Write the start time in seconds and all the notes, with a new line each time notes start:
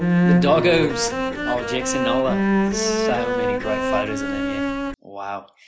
0.00 F3
0.45 A#2
0.89 A#3
1.10 C4
1.35 D4
1.59 A#3
1.80 C4
2.28 G3
2.71 A3
3.15 B3
3.63 C4
4.06 C#4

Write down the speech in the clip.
The doggos. Oh, and Nola. So many great photos of them, yeah. Wow.